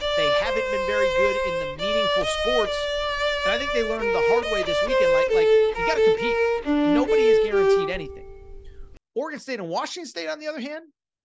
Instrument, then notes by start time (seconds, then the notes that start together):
violin
0.00 D5
0.44 C5
1.78 D5
2.22 D#5
2.66 D5
3.99 A#4
4.42 D#5
4.65 D5
4.87 C5
5.28 A4
5.74 A#4
5.96 A4
6.17 A#4
6.64 D4
7.06 A4
7.50 G4